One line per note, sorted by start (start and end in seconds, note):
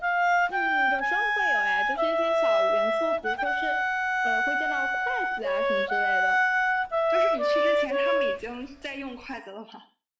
0.00 0.49 F5
0.50 0.99 G5
0.99 1.96 G#5
1.96 3.19 E5
3.23 3.35 F#5
3.36 3.44 G5
3.44 5.40 F#5
5.43 5.88 C#5
5.88 6.86 F#5
6.90 7.38 E5
7.38 7.87 D5
7.89 8.38 C#5